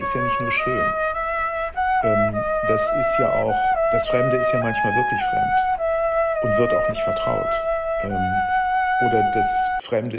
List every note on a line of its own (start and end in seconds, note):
0.00 0.57 C#5
0.57 1.14 D#5
1.14 1.72 E5
1.74 2.02 F#5
2.02 2.31 E5
2.32 2.86 D#5
2.86 3.44 E5
3.47 3.75 F#5
3.75 4.04 E5
4.04 4.61 D#5
4.61 5.19 G#5
5.19 5.76 F#5
5.77 6.34 E5
6.34 6.92 D#5
6.94 8.08 E5
8.08 9.80 F#5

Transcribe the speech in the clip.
ist ja nicht nur schön. Ähm, das ist ja auch, das Fremde ist ja manchmal wirklich fremd. und wird auch nicht vertraut. Ähm, oder das Fremde